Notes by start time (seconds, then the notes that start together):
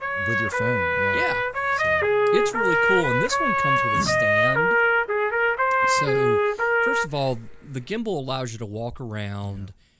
0.00 C#5
0.52 B4
1.54 C#5
1.78 D#5
2.01 G#4
2.53 A#4
3.02 B4
3.30 C#5
4.06 D#5
4.55 A#4
5.08 G#4
5.31 A#4
5.58 C5
6.06 G#4
6.58 A#4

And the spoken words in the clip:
With your phone. Yeah. Yeah. So It's really cool, and this one comes with a stand. So, first of all, the gimbal allows you to walk around